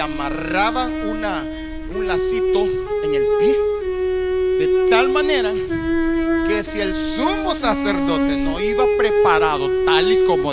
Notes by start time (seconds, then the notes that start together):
0.00 D#4
1.91 F#4
2.86 G#4
3.81 F#4
5.68 E4
6.66 D#4
7.60 C#4
8.55 G#4
9.52 F#4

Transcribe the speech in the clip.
amarraban una un lacito en el pie. De tal manera que si el sumo sacerdote no iba preparado tal y como